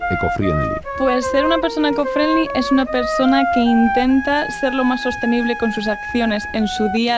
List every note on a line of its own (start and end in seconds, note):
0.00 0.40 F5
0.40 0.81 D#5
0.83 1.21 C#5
1.21 1.61 C5
1.61 2.02 A#4
2.03 2.44 C5
2.44 2.85 C#5
2.85 3.23 D#5
3.23 3.64 F5
3.64 4.05 G5
4.07 6.58 G#5
6.58 6.97 F#5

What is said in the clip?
eco-friendly? Pues ser una persona eco-friendly es una persona que intenta ser lo más sostenible con sus acciones en su día